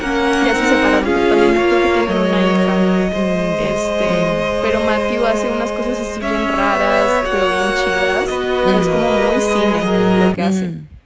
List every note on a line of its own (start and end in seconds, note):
0.00 0.51 A#3
0.00 0.54 C#4
0.00 1.04 A#4
0.00 1.03 F#5
0.51 1.03 C4
0.51 1.04 D#4
1.03 1.55 C#4
1.03 2.08 F4
1.03 1.55 G#4
1.03 2.08 F5
1.55 2.08 A#3
1.55 3.10 C#5
2.08 3.11 F#3
2.08 3.09 A#4
2.08 6.22 D#5
3.09 6.21 G#3
3.09 7.22 G#4
3.09 6.21 C5
6.21 6.72 C#4
6.21 8.28 C#5
6.21 7.25 E5
6.72 7.23 B3
7.23 8.28 A#3
7.23 9.30 F#4
7.23 8.27 F#5
8.27 8.81 B3
8.27 9.84 B4
8.27 10.34 D#5
8.83 9.34 A#3
9.31 9.82 G#3
9.31 10.34 G#4
9.82 10.34 F#3
9.82 10.34 A#4